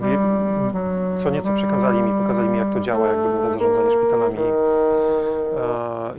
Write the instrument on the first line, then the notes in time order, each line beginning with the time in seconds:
bassoon
0.00 G3
0.72 F#3
1.43 G3
2.90 A3
3.58 A#3
4.35 D#3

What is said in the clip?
wie, co nieco przekazali mi, pokazali mi jak to działa, jak wygląda zarządzanie szpitalami i e,